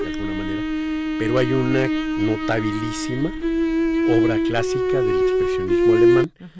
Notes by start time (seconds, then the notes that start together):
0.00 D#4
3.41 E4
4.55 F#4
5.68 F4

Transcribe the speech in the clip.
alguna manera, pero hay una notabilísima obra clásica del expresionismo alemán,